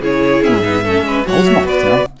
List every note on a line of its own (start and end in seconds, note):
0.00 0.41 C#3
0.00 0.61 E4
0.00 0.83 G#4
0.00 0.43 C#5
0.42 0.62 C#4
0.42 1.25 E5
0.61 0.85 B3
0.61 0.82 D#4
0.83 1.02 A3
0.83 1.25 C#4
0.83 1.04 A4
1.02 1.23 G#3
1.02 1.26 B4
1.25 1.63 F#3
1.25 2.06 F#4
1.25 1.65 C#5
1.25 1.45 F#5
1.45 1.66 E5
1.63 2.04 B3
1.63 2.06 B4
1.63 2.06 D5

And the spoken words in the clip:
Genau. ähm, ausmacht, ja?